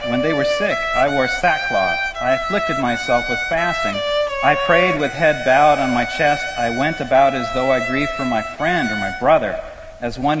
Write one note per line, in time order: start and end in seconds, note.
0.00 0.69 D5
0.69 1.05 E5
1.07 1.42 F#5
1.42 2.14 G5
2.14 2.84 E5
2.84 3.56 F#5
3.57 3.92 E5
3.92 4.27 D5
4.27 4.98 C#5
4.99 7.13 F#5
7.14 8.56 E5
8.58 9.30 F#5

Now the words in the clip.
when they were sick, I wore sackcloth. I afflicted myself with fasting. I prayed with head bowed on my chest. I went about as though I grieved for my friend or my brother. As one